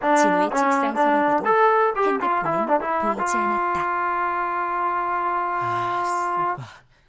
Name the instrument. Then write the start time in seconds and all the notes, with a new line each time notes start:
trombone
0.01 D4
0.51 C#4
0.94 D4
1.45 A4
1.95 G4
2.20 F4
2.44 E4
2.68 D4
2.80 E4
3.18 F4